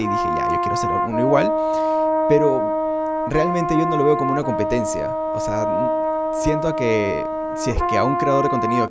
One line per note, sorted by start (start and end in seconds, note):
0.00 1.10 F4
1.10 3.32 D#4
3.32 4.42 F4
4.42 7.75 D#4
7.79 8.88 F4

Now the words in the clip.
y dije, ya, yo quiero hacer uno igual. Pero realmente yo no lo veo como una competencia. O sea, siento que si es que a un creador de contenido